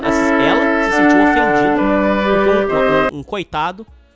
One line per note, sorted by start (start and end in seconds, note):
0.00 0.89 C#4
0.00 0.89 E4
0.00 1.76 A4
0.00 0.89 E5
0.89 1.34 D4
0.89 2.23 D4
0.89 1.76 F#5
1.36 1.79 D3
1.76 2.68 G3
1.76 2.65 B4
1.76 2.65 D5
2.23 3.09 G4
2.68 3.09 C4
2.68 3.09 C5
2.68 3.09 D#5